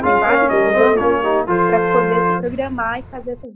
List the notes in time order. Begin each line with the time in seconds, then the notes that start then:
0.00 C#4 F4 G#4 F5
0.26 A#3 C#4 C#5
0.49 G3 A#4 D#5
0.72 A3 C4 C5
0.95 A#3 C#4 F4 C#5
1.21 D#4 G4
1.47 F3 F4 A4 C5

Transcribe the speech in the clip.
tem vários planos para poder se programar e fazer essas